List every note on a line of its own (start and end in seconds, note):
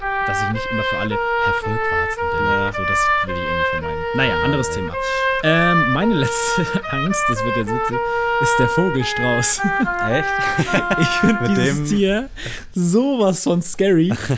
0.00 0.54 G4
0.54 1.08 C5
1.10 1.62 A#4
1.62 2.16 A4
2.16 2.71 A#4
2.73 3.27 D5
3.27 3.81 C5
3.81 4.90 A#4
4.92 5.43 C5
5.43 5.98 D5
6.00 6.82 A#4
6.82 7.09 D#5
7.09 7.35 D5
7.35 7.63 C5
7.66 7.91 A4
7.91 8.99 A#4
8.99 9.54 G#4
9.57 9.84 G4
9.84 10.09 F4
10.09 10.64 G4
10.65 11.74 F4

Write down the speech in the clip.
dass ich nicht immer für alle Herr Volkwarzen bin. Ja. So, das will ich irgendwie vermeiden. Naja, anderes Thema. Ähm, meine letzte Angst, das wird jetzt witzig, ist der Vogelstrauß. echt? Ich finde dieses dem- Tier sowas von scary.